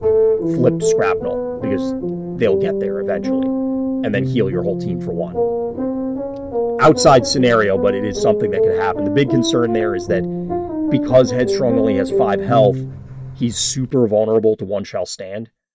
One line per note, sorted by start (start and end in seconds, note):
0.01 0.40 A3
0.40 0.80 E3
0.80 1.20 A3
1.20 1.60 B3
1.61 2.01 C4
2.01 2.41 F3
2.44 3.23 G3
3.23 4.13 C4
4.13 4.50 C3
4.50 5.30 F3
5.34 5.74 A#3
5.77 6.15 C4
6.15 6.51 C#4
6.51 6.92 A#3
6.94 7.14 B3
7.18 7.35 C#4
7.35 7.74 F#3
7.74 8.14 B3
8.15 8.54 G#3
8.54 8.95 A3
8.95 9.25 D4
9.28 9.67 E4
9.67 10.07 F4
10.07 10.47 F3
10.49 10.68 F4
10.68 10.87 D#4
10.87 11.07 D4
11.08 11.27 C4
11.27 11.44 B3
11.44 11.64 G3
11.68 12.08 C4
12.10 12.46 G3
12.46 12.87 C3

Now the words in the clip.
flipped Shrapnel because they'll get there eventually and then heal your whole team for one. Outside scenario, but it is something that could happen. The big concern there is that because Headstrong only has five health, he's super vulnerable to One Shall Stand.